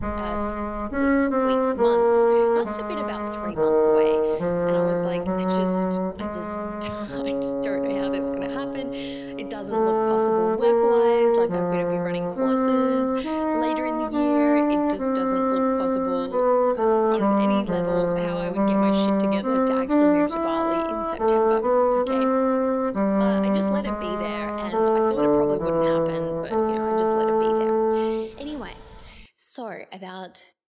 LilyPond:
\new Staff \with { instrumentName = "bassoon" } { \time 4/4 \tempo 4 = 68 gis4 cis'8 c'8 ais4 gis4 | dis4 f4 fis4 gis4 | cis2. a4 | ais4 f4 c'4 dis'4 |
d'4 c'4. b8 a8 g8 | f4 g4 c'8 d'8 e'4 | a8 b8 c'4 g4 gis4 | a8 d8 e4 a2 | }